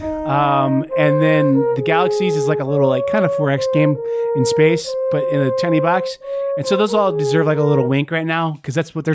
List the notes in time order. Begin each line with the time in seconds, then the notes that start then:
0.00 D#4
0.89 C5
1.54 A#4
1.76 G#4
2.65 C#5
3.54 C5
3.94 A#4
4.84 C5
6.20 C#5
6.62 C5
6.87 A#4
7.04 G#4
7.48 A#4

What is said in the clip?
Um, and then the Galaxies is like a little like kind of 4X game in space, but in a tiny box. And so those all deserve like a little wink right now because that's what they're